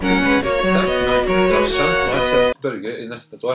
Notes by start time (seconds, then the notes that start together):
0.01 F#3 C#4 A#4 F#5
0.23 G#3 B4
0.42 A#3 F#4 C#5
0.63 F#3
0.84 B3 D#5
1.05 B4
1.26 F#3 A#4 C#5
1.49 G#3 B4
1.69 A#3 C#5 F#5
2.12 B3 B4 D#5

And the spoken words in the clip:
Det du ikke visste, Nei. jeg har skjønt, Nå har jeg kjent Børge i nesten et år.